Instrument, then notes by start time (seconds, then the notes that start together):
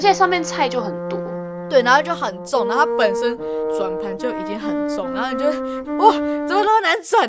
bassoon
0.00 F3
2.53 A#3
3.36 D#3
4.18 D#4
4.60 D4
5.01 C4
5.84 D4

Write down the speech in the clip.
且上面菜就很多，对，然后就很重，然后它本身转盘就已经很重，然后你就哇，怎么那么难转？